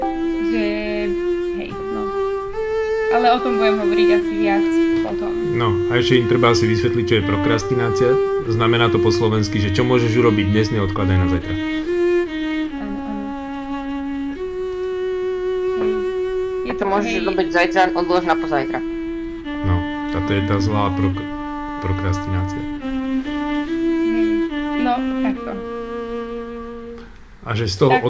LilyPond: \new Staff \with { instrumentName = "viola" } { \time 4/4 \tempo 4 = 71 e'4 f'4 g'4 a'4 | g'8 f'8 e'4 f'2~ | f'8 d'8 g'4 f'4 dis'4~ | dis'4 cis'8 dis'8 f'8 dis'8 cis'4~ |
cis'4 fis'2. | e'2. d'4~ | d'8 cis'8 d'2 c'8 d'8 | e'4 d'8 c'8 ais2 | }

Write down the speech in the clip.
že hej, no, Ale o tom budem hovoriť asi viac potom. No a ešte im treba asi vysvetliť, čo je prokrastinácia. Znamená to po slovensky, že čo môžeš urobiť dnes, neodkladaj na zajtra. Áno, áno. Hej. Je to môžeš hej, robiť zajtra, odlož na pozajtra. No, táto je tá zlá prok- prokrastinácia. Hej. No, takto. A že z toho Tak, tak.